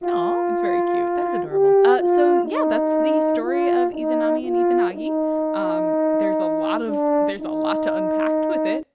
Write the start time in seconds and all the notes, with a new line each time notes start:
0.01 F4
1.50 G4
1.98 F4
2.44 D#4
3.42 F4
3.93 D#4
4.43 F4
4.94 D#4
6.86 D4
7.38 D#4